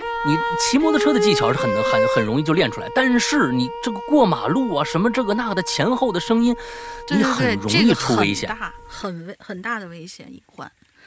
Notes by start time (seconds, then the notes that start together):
0.00 A#4
0.81 G#4
1.55 C5
2.26 A#4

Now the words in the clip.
你骑摩托车的技巧是很能很很容易就练出来，但是你这个过马路啊，什么这个那个的前后的声音，你很容易出危险，大很危很大的危险隐患